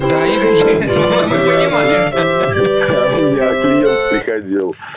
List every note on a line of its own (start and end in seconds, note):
0.00 0.20 C4
0.00 0.84 E4
0.00 0.41 G4
0.00 0.83 C5
0.24 0.40 B3
0.40 0.82 A3
0.40 0.85 A4
0.83 1.04 G3
0.83 1.27 F4
0.83 1.27 B4
0.83 1.27 D5
1.06 1.27 F3
1.27 1.68 E3
1.27 1.70 G4
1.27 1.69 C#5
1.27 1.69 E5
1.68 2.10 D3
1.68 2.12 A4
1.68 2.11 D5
1.68 2.11 F5
2.11 2.34 E3
2.11 3.81 G4
2.11 2.54 C5
2.11 2.53 E5
2.34 2.53 F3
2.53 3.38 G3
2.53 3.38 B4
2.53 3.37 D5
3.38 3.79 C4
3.38 4.22 C5
3.38 3.82 E5
3.79 4.21 A3
3.79 4.23 A4
3.79 4.23 F#5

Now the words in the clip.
Да, Игорь, а, мы понимаем. У меня клиент приходил,